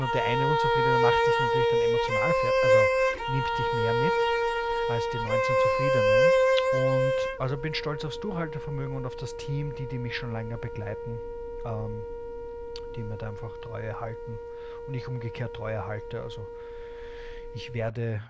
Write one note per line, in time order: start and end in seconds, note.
0.00 2.09 A#4
2.09 3.14 C5
3.18 5.27 A#4
5.27 7.37 C5
7.37 17.89 A#4